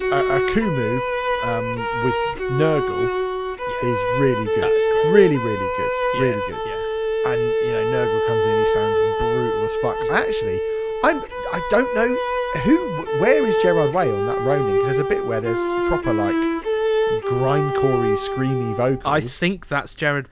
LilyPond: \new Staff \with { instrumentName = "violin" } { \time 4/4 \tempo 4 = 101 fis'4 b'2 ais'4 | fis'2 b'4. a'8~ | a'4 b'2 a'4~ | a'1~ |
a'2. b'4~ | b'2 a'4. g'8~ | g'2 f'4 e'4 | a'4 g'2. | }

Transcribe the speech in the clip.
uh, Akumu um, with Nergal yeah. is really good. That's great. Really, really good. yeah. Really good. Yeah. And you know, Nergal comes in. He sounds brutal as fuck. Actually, I'm. I don't know who. Where is Gerard Way on that Ronin? Because there's a bit where there's proper like grindcorey, screamy vocals. I think that's Gerard